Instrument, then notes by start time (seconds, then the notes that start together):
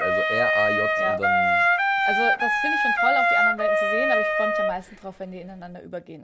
trumpet
0.00 D#5
1.22 F5
1.78 G5
2.39 G#5
2.97 F5
3.57 D#5